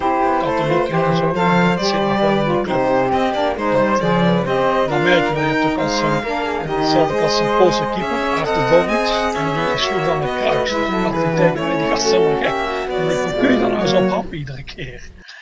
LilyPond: <<
  \new Staff \with { instrumentName = "violin" } { \time 4/4 \tempo 4 = 135 c''2. f''4 | d''2 c''4 dis''8 d''8 | c''4 d''4 dis''4 f''4 | g''4 f''2 dis''4~ |
dis''2 e''4 fis''4 | gis''8 fis''8 e''2 dis''4 | e''4 b'4 cis''4 a'4 | e''4 d''2 cis''4 | }
  \new Staff \with { instrumentName = "flute" } { \time 4/4 g'4 a'8 b'8 c''2~ | c''4 b'4 g'2 | c''4. b'8 c''4 ais'4~ | ais'4 c''4 ais'8 gis'8 g'4 |
c''2 cis''4 dis''4~ | dis''4 cis''2 b'4~ | b'8 a'8 gis'8 fis'8 e'4 fis'4 | g'8 fis'4. f'4 fis'4 | }
  \new Staff \with { instrumentName = "saxophone" } { \time 4/4 e'4. f'8 g'4 a'4 | g'4. f'8 dis'4 c'8 d'8 | dis'4 gis'4 g'4 f'4 | dis'2 d'4 dis'4 |
gis'2. a'4 | gis'2 fis'2 | e'4. d'8 cis'2~ | cis'4 fis4 gis4 ais4 | }
  \new Staff \with { instrumentName = "cello" } { \time 4/4 c'8 b8 a4 e4 f4 | g2 c4 c'8 ais8 | gis8 g8 f4 c'4 d'4 | dis'4 gis4 ais4 dis4 |
gis2 cis'4 c'4~ | c'4 cis'8 b8 ais4 b8 a8 | gis8 fis8 e4 a2 | ais4 b4 b,4 fis4 | }
>>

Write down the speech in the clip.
katholieken en zo. En dat zit nog wel in die club. Dat, uh, dat merk je wel. Je hebt ook als zo'n, ja, hetzelfde als een Poolse keeper, Arthur Boric. En die sloeg dan een kruis. Dus katholiek teken. En die gast is helemaal gek. En denk hoe kun je dan nou zo op happen iedere keer?